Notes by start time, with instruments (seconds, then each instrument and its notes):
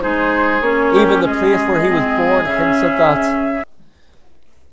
0.00 bassoon G#3, clarinet D#4, oboe G#4, flute C5
0.60 bassoon A#3, clarinet C#4, flute C#5
0.93 oboe G4
1.24 bassoon G#3, oboe G#4, flute D#5
1.86 clarinet C4
2.44 bassoon C#3, clarinet C#4, flute E5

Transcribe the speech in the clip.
Even the place where he was born hints at that.